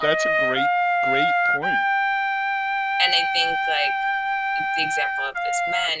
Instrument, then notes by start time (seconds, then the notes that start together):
trumpet
0.00 D#5
0.54 F5
1.62 G5
5.34 F5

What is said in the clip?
That's a great great point. And I think like the example of this man,